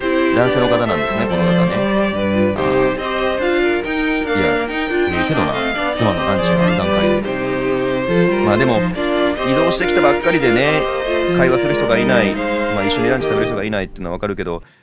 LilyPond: <<
  \new Staff \with { instrumentName = "violin" } { \time 4/4 \tempo 4 = 141 c''4 d''4 e''4 d''4~ | d''2 c''4 dis''4 | f''4 g''4 f''4 g''4~ | g''4 f''4 dis''4 d''8 dis''16 f''16 |
d''4 c''2.~ | c''4 d''4 dis''4 f''4 | g''8 f''8 dis''2 d''4 | dis''4 f''2 dis''4 | }
  \new Staff \with { instrumentName = "violin" } { \time 4/4 g'2 c''2~ | c''4 b'4 g'4 c''4~ | c''8 ais'2.~ ais'8 | dis''4. d''4 c''4. |
b'4 g'2 a'8 ais'8 | c''4 f'4 c''4 ais'4~ | ais'4 c''2 ais'4~ | ais'4 c''4 ais'8 gis'8 g'4 | }
  \new Staff \with { instrumentName = "viola" } { \time 4/4 e'4 d'4 a'2 | g'4. f'8 dis'4 g'4 | f'4 dis'4 ais4 dis'8 f'8 | dis'8 d'8 c'8 d'8 dis'8 g'8 gis'8 d'8 |
g'8 f'8 dis'2 f'4~ | f'8 dis'8 d'4 g'4 f'4 | dis'8 f'8 g'4 f'2 | dis'2 d'4 ais4 | }
  \new Staff \with { instrumentName = "cello" } { \time 4/4 c'4 b4 a8 g8 f4 | g4 g,4 c4 c'4 | d'4 dis'4 d'4 dis'8 d'8 | c'8 ais8 a8 b8 c'4 f4 |
g4 c2 f8 g8 | a8 f8 ais4 c'4 d'4 | dis'8 d'8 c'8 ais8 a8 f8 ais8 gis8 | g4 gis4 ais4 dis4 | }
>>